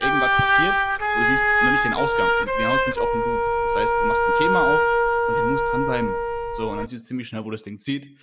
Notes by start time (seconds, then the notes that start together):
0.00 G4
0.99 G#4
1.97 A#4
2.46 C5
2.95 A#4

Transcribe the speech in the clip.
Irgendwas passiert, aber du siehst noch nicht den Ausgang. Und genau ist nicht auch ein Loop. Das heißt, du machst ein Thema auf und der muss dranbleiben. So, und dann siehst du ziemlich schnell, wo das Ding zieht.